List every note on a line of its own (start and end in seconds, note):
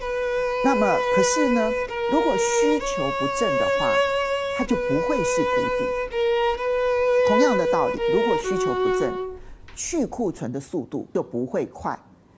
0.00 1.87 B4
1.88 2.80 A#4
2.80 4.67 C#5
4.67 6.08 B4
6.11 6.57 A#4
6.57 7.96 B4
7.96 8.43 A#4
8.43 9.37 F#4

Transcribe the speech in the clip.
那么可是呢，如果需求不振的话，它就不会是谷底。同样的道理，如果需求不振，去库存的速度就不会快。